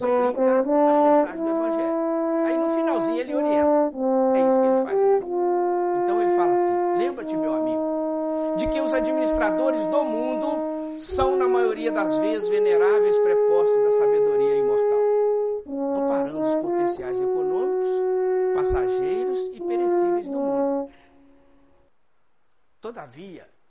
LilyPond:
\new Staff \with { instrumentName = "horn" } { \time 4/4 \tempo 4 = 92 b8 c'8 d'4 e'2~ | e'4 d'4 c'4. g'8 | f'2. dis'4~ | dis'1~ |
dis'4 fis'4 dis'4 gis'4~ | gis'1 | cis'4 dis'8 f'8 fis'2~ | fis'2 f'4 cis'4 | }